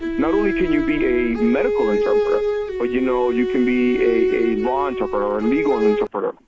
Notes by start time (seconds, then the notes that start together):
0.00 E4
1.34 G#4
2.68 F#4
5.40 G#4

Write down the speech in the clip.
not only can you be a medical interpreter, but you know, you can be a, a law interpreter or a legal interpreter,